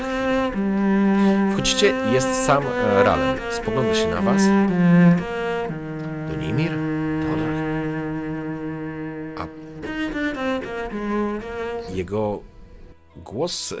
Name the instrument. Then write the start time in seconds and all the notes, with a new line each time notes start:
cello
0.00 C4
0.54 G3
1.58 C4
2.62 B3
3.11 C4
3.37 A#3
3.64 A3
4.18 G3
4.69 F3
5.18 A#3
5.69 D#3
9.86 D#4
10.12 D4
10.35 C4
10.64 A#3
10.91 G#3
11.40 A#3